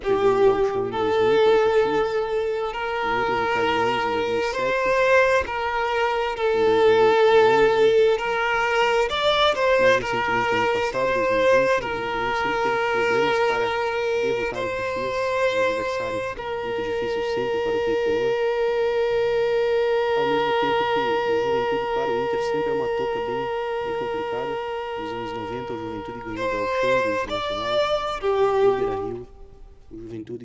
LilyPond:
\new Staff \with { instrumentName = "violin" } { \time 4/4 \tempo 4 = 66 g'4 a'2 ais'4~ | ais'4 c''4 ais'4 a'4~ | a'4 ais'4 d''8 c''8 ais'4 | c''4 ais'2. |
c''2 ais'2~ | ais'1~ | ais'1~ | ais'4 c''4 d''4 g'4 | }